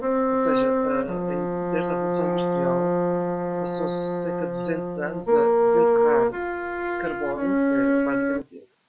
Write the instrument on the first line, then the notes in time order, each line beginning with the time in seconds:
bassoon
0.00 C4
1.07 F3
5.25 A#3
6.31 F4
7.35 C#4